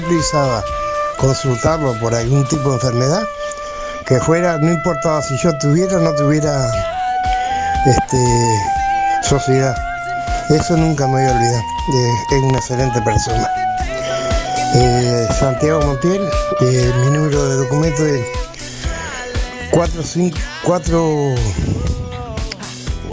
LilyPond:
\new Staff \with { instrumentName = "flute" } { \time 4/4 \tempo 4 = 104 c''4 d''4 e''2 | d''2. e''4~ | e''2 d''4 e''4 | fis''4 g''4 a''4 g''4 |
f''2. g''4 | ais''2 gis''4 fis''4 | e''4 fis''4 e''4 d''8 cis''8 | d''4 cis''4 b'2 | }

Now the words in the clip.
precisaba consultarlo por algún tipo de enfermedad, que fuera, no importaba si yo tuviera o no tuviera este, sociedad. Eso nunca me voy a olvidar. Es una excelente persona. Eh, Santiago Montiel, eh, mi número de documento es 454